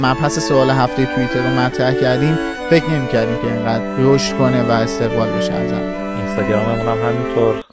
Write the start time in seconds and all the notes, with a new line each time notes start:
0.00 A3 E4 C#5 A5
0.84 B3 D4 B4 G5
1.27 C#4 E4
1.69 D4 F#4 A4 F#5
2.13 C#4 E4
2.55 B3 D4 B4
2.99 A3
3.40 G3 E5
4.23 C#4 A4
5.08 F#3 D4 D5
5.53 E5
5.92 G3 B4
6.34 C4
6.57 B3
6.79 A3 C4 A4
7.20 G4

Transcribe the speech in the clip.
مبحث سوال هفته توییتر رو مطرح کردیم فکر نمی کردیم که اینقدر رشد کنه و استقبال بشه ازم. اینستاگراممون هم همینطور.